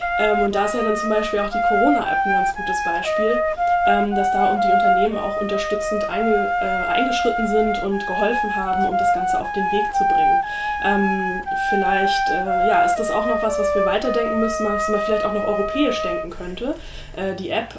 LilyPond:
\new Staff \with { instrumentName = "flute" } { \time 4/4 \tempo 4 = 118 f''4 dis''2 f''4 | g''4 gis''4 dis''4 f''4 | fis''4 f''4 dis''2 | f''2.~ f''8 gis''8~ |
gis''4 fis''8 f''8 fis''8 gis''4 g''8~ | g''8 gis''2 g''4.~ | g''8 f''4 dis''4 d''4 dis''8~ | dis''1 | }